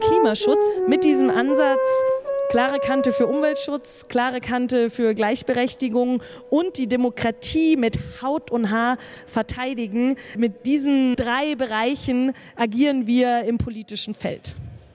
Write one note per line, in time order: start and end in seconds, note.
0.00 0.37 A4
0.40 0.73 G#4
0.73 1.46 F#4
1.46 2.21 C5
2.24 3.70 C#5
3.70 11.84 B4